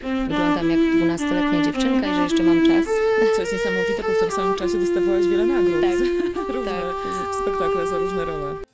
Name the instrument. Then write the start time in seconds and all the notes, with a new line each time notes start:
viola
0.02 C4
0.30 D4
0.60 E4
1.18 D4
1.73 C4
2.03 D4
2.29 E4
2.86 A4
3.43 A#4
4.01 A4
4.29 G4
4.61 F4
6.35 G4